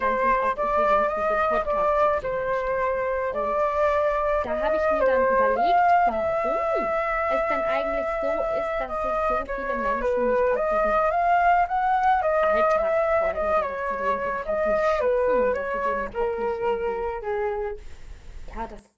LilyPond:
\new Staff \with { instrumentName = "flute" } { \time 4/4 \tempo 4 = 108 c''4 d''4 dis''4 d''4 | c''2 d''2 | dis''4 c''4 f''4 e''4~ | e''1 |
dis''4 cis''4 b'4 dis''4 | f''4 fis''4 dis''4 e''4 | dis''8 cis''4. dis''4 b'4 | cis''4 ais'2 gis'4 | }